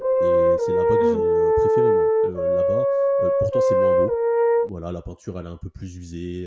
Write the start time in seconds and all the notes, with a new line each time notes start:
0.00 C5
0.58 A#4
1.13 A4
2.34 C#5
3.51 C5
4.08 A#4